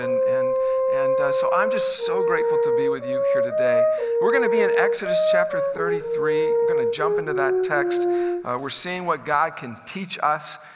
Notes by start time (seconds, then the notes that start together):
0.00 C5
1.98 A#4
2.99 C#5
3.49 D#5
3.98 A#4
5.02 D#5
5.49 C#5
5.75 G#4
6.00 A#4
6.98 G#4
7.26 F#4
7.71 F4